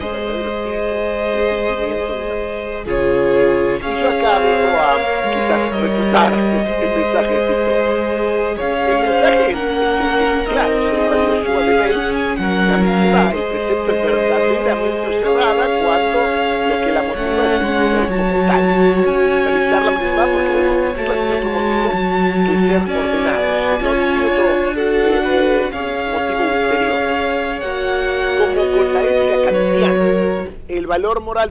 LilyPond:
<<
  \new Staff \with { instrumentName = "violin" } { \time 4/4 \tempo 4 = 63 dis''2. cis''4 | f''2 dis''2~ | dis''4 f''4 fis''4 dis''4 | f''8 fis''16 gis''16 fis''8 f''8 dis''2 |
f''2 fis''4 a''4 | gis''2 a''2 | gis''2 fis''4 f''4~ | f''4 fis''4 dis''4 cis''4 | }
  \new Staff \with { instrumentName = "violin" } { \time 4/4 c''2. gis'4 | cis''2. c''4~ | c''4 cis''8 c''8 ais'4. gis'8~ | gis'4 ais'4 c''2 |
cis''1~ | cis''1 | d''4 cis''4 a'8 b'8 cis''4~ | cis''2~ cis''8 b'4 ais'8 | }
  \new Staff \with { instrumentName = "viola" } { \time 4/4 gis'2. f'4 | gis'4 ais'2 gis'4~ | gis'2 cis'4 dis'4 | cis'2 gis'2~ |
gis'2 cis'4 fis'4~ | fis'4 f'4 fis'2~ | fis'4 f'4 fis'4 gis'4~ | gis'4 fis'2. | }
  \new Staff \with { instrumentName = "cello" } { \time 4/4 gis2. cis4 | cis'8 c'8 ais8 gis8 g4 gis4~ | gis4 cis'4 ais4 c'4 | cis'4 fis4 gis2 |
cis'2 a8 gis8 fis4 | cis'4 b4 a8 gis8 fis4 | cis'8 b8 cis'8 d'4. cis'4~ | cis'4 ais4 b4 fis4 | }
>>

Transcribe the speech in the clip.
el verdadero espíritu del cumplimiento de una mitzvah. Y yo acá vengo a quizás refutar el mensaje de esta historia. El mensaje es sencillo y claro, según Rabbi Yoshua de Belz, la mitzvah, el precepto es verdaderamente observada cuando lo que la motiva es el deber como tal. Realizar la mitzvah porque debemos cumplirla sin otro motivo que el ser ordenados, sin, sin otro eh, eh, motivo ulterior. Como con la ética kantiana, el valor moral